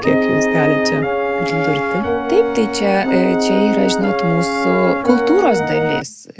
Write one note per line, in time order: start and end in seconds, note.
0.00 1.04 C4
0.00 1.01 D#4
0.00 2.00 G#4
0.00 1.02 D#5
1.01 3.01 C#4
1.01 2.04 C#4
1.01 2.02 F5
2.03 3.03 A#3
2.03 3.04 A#4
2.03 4.03 F#5
3.03 4.02 C4
3.03 4.04 D#4
3.03 5.04 G#4
4.02 5.02 C#4
4.02 5.54 C#4
4.02 5.03 F5
5.03 6.02 A#3
5.03 6.02 A#4
5.03 6.02 F#5
5.55 6.02 D#4